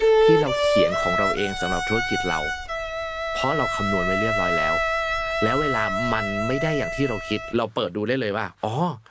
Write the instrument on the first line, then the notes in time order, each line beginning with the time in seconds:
violin
0.00 A4
0.47 D5
0.91 E5
1.36 F#5
2.68 E5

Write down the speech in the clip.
ที่เราเขียนของเราเองสำหรับธุรกิจเราเพราะเราคำนวณไว้เรียบร้อยแล้วแล้วเวลามันไม่ได้อย่างที่เราคิด เราเปิดดูได้เลยว่าอ๋อ